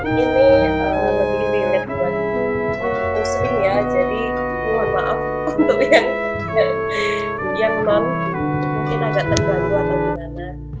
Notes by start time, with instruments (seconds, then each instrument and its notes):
0.00 trombone D#4, tuba D#4, horn A#4, trumpet G5
0.92 tuba G#3, horn C5, trumpet G#5
1.86 tuba C#4, trombone E4, horn G#4, trumpet E5
2.33 tuba B3
2.77 tuba A#3, trombone F#4, horn C#5
3.71 tuba B3, horn B4, trumpet D#5
4.63 tuba A3
5.54 tuba G#3, trombone E4, trumpet E5
6.47 tuba A3, horn A4, trumpet C#5
6.92 tuba G#3
7.37 tuba F#3, trombone D4, trumpet D5
7.86 tuba E3, trombone E4, trumpet C#5
8.32 tuba D3, trombone F#4, trumpet B4
9.23 tuba E3, trombone E4, horn G#4
9.73 trombone D4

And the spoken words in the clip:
ini eh, lebih relate buat muslim ya. Jadi mohon maaf untuk yang yang non mungkin agak terganggu atau gimana.